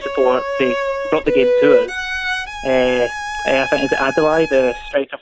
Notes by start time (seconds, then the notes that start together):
0.00 C#5
1.26 B4
1.88 F#5
2.46 G#5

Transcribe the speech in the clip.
support. They brought the game to us. I think is it Adeleye, the striker